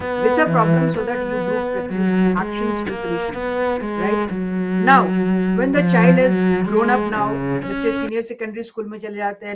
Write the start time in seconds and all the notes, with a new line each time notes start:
0.00 B3
0.46 E3
0.96 B3
1.89 F#3
2.39 G#3
2.89 A#3
3.33 B3
3.81 G#3
4.30 F#3
5.75 F3
6.21 F#3
6.65 G#3
7.16 C#3
7.62 C#4